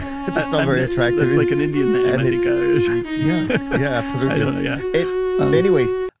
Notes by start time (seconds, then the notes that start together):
0.00 C#4
0.87 F4
1.72 F#4
2.20 F4
3.04 D#4
3.49 C#4
4.79 F#4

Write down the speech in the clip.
that's not very attractive. It's like an Indian name, and I think. yeah, yeah, absolutely. Know, yeah. It, um, anyways,